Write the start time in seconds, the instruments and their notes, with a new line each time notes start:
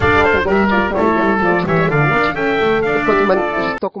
0.00 double bass D4, horn A4, oboe D5, trumpet F5
0.24 oboe C5
0.45 double bass G3, horn G4, oboe A#4, trumpet E5
0.69 horn F4, trumpet D5
0.93 double bass A3, horn E4, oboe A4, trumpet C#5
1.19 double bass G3
1.40 double bass F3, horn F4, trumpet D5
1.64 double bass E3, horn G4, oboe C#5, trumpet E5
1.88 double bass D3, horn A4, oboe D5, trumpet F5
2.09 double bass D4, horn A#4
2.34 double bass C#4, horn A4, oboe E5, trumpet G5
2.61 double bass A3
2.82 double bass D4, oboe D5, trumpet F5
3.05 horn G4, trumpet E5
3.31 horn F4, oboe A4, trumpet D5
3.51 double bass C4, horn E4